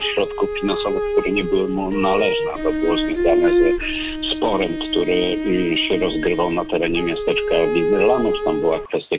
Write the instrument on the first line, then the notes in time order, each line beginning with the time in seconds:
viola
0.00 G#4
1.90 A#4
2.55 D#4
3.15 F4
3.81 D#4
6.94 G#4